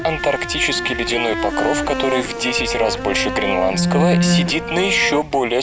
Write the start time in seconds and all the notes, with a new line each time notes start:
0.00 F4
1.14 E4
1.50 D4
1.86 C4
2.25 A#3
2.97 C4
3.72 F3
4.49 A#3